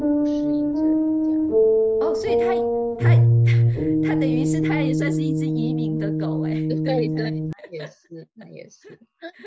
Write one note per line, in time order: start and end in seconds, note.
0.00 0.73 D4
0.73 1.48 D#4
1.50 2.25 A3
2.25 3.00 A#3
3.00 3.75 A#2
3.77 7.52 D#3